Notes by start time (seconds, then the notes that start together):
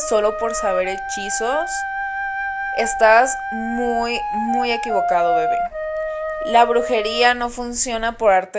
0.00 D#5
0.82 G5
4.08 G#5
4.46 G5
4.68 G#5
4.88 F5
5.70 D#5